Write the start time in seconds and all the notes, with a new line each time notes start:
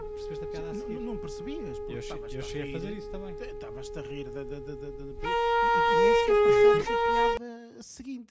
0.00 G#4
5.24 A#4
6.27 G#4
6.85 A#4